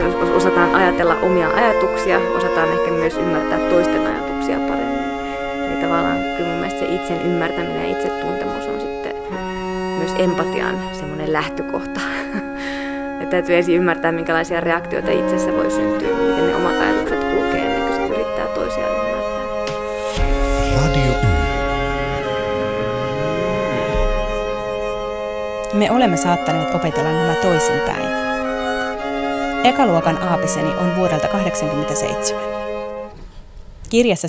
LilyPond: <<
  \new Staff \with { instrumentName = "violin" } { \time 4/4 \tempo 4 = 58 ais'4 c''4 cis''4 dis''4 | f''1~ | f''4 ais''2 gis''4~ | gis''2.~ gis''8 fis''8~ |
fis''8 f''4 dis''2 f''8~ | f''4. dis''2~ dis''8~ | dis''4 f''4 fis''4 gis''8 fis''8 | f''4 dis''2. | }
  \new Staff \with { instrumentName = "saxophone" } { \time 4/4 f'4 c''4. ais'8 gis'4~ | gis'2 cis''2~ | cis''1~ | cis''2~ cis''8 c''4 ais'8~ |
ais'8 gis'8 ais'8 c''2 cis''8 | c''8 cis''4 c''2~ c''8~ | c''4 cis''2 dis''4~ | dis''8 cis''4. c''2 | }
  \new Staff \with { instrumentName = "cello" } { \time 4/4 cis'4 f'2 dis'4 | cis'2 gis'2~ | gis'4 fis'2 f'4~ | f'2~ f'8 dis'4 cis'8 |
dis'8 f'8 g'8 gis'2~ gis'8~ | gis'1~ | gis'2 ais'4 gis'4~ | gis'4 ais'4 gis'2 | }
  \new Staff \with { instrumentName = "bassoon" } { \time 4/4 ais4 a4 ais4 c'4 | cis'1~ | cis'4 fis2 cis'4~ | cis'2 f8 fis8 gis8 ais8 |
c'8 cis'4 gis2 cis'8~ | cis'8 cis4 gis2~ gis8~ | gis4 cis'8 c'8 ais4 c'4 | cis'4 fis4 gis2 | }
>>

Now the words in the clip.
jos osataan ajatella omia ajatuksia, osataan ehkä myös ymmärtää toisten ajatuksia paremmin. Eli tavallaan kyllä mun mielestä se itsen ymmärtäminen ja itsetuntemus on sitten myös empatian semmoinen lähtökohta. että täytyy ensin ymmärtää, minkälaisia reaktioita itsessä voi syntyä, miten ne omat ajatukset kulkee ennen kuin sit yrittää toisia ymmärtää. Radio Y. Me olemme saattaneet opetella nämä toisinpäin. Ekaluokan aapiseni on vuodelta 1987. Kirjassa